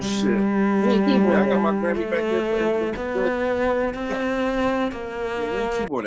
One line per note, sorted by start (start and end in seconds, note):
0.00 1.94 G3
1.94 2.93 A3
2.96 3.93 B3
3.93 4.91 C4
4.91 5.88 A#3